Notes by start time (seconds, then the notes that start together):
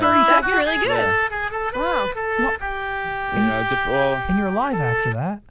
0.00 E4
0.41 F#4
0.65 G#4
0.88 A4
1.30 G#4
1.50 A4
1.72 B4
2.15 A4
2.60 G4
4.71 A4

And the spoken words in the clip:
30 that's seconds? really good. Yeah. Wow. What? You know, it's a, well, And you're alive after that?